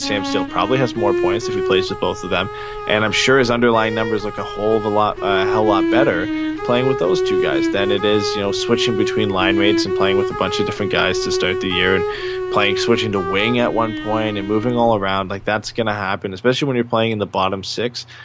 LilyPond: \new Staff \with { instrumentName = "viola" } { \time 4/4 \tempo 4 = 128 cis'4 dis'4 f'4 fis'4 | gis'1 | ais'4 gis'2 fis'4 | e'4 dis'4 gis'4 fis'4 |
e'8 fis'8 gis'4 fis'2 | e'4 fis'4 gis'4 fis'4~ | fis'4 gis'4 fis'2 | g'8 gis'8 dis'2. | }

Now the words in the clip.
Sam Steele probably has more points if he plays with both of them, and I'm sure his underlying numbers look a whole of a lot, a hell lot better playing with those two guys than it is, you know, switching between line mates and playing with a bunch of different guys to start the year and playing switching to wing at one point and moving all around. Like that's gonna happen, especially when you're playing in the bottom six